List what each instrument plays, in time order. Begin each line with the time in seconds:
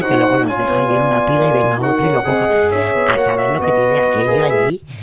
0.00 tuba D#4, trombone F#4, horn C5, trumpet F#5
0.46 tuba C#4, trombone F4, horn C#5, trumpet G#5
0.67 tuba B3
0.87 horn D5
1.36 tuba A#3
1.77 tuba D#4, trombone F#4, horn A#4, trumpet F#5
2.02 tuba C#4
2.24 tuba C4, trombone G#4, horn D#5
2.48 tuba G#3
2.69 tuba C#4, horn C#5, trumpet E5
2.94 tuba B3
3.14 tuba A#3, trombone F#4, trumpet F#5
3.37 trumpet E5
3.57 tuba B3, horn B4, trumpet D#5
4.26 tuba A#3, trombone G#4
4.49 tuba G#3, trumpet E5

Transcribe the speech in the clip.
y que luego los deja ahí en una pila y venga otro y lo coja. A saber lo que tiene aquello allí,